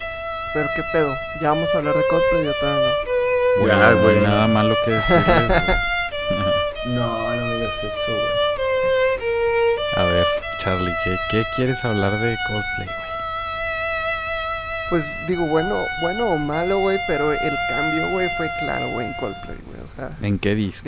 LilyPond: \new Staff \with { instrumentName = "violin" } { \time 4/4 \tempo 4 = 98 e''2~ e''8 d''8 c''4 | d''4 b'4 c''4 d''4 | e''4 f''4 d''4 dis''4~ | dis''4 d''4 c''4 ais'4 |
d''4 e''2 fis''4~ | fis''4 e''2.~ | e''4 fis''2 f''4~ | f''1 | }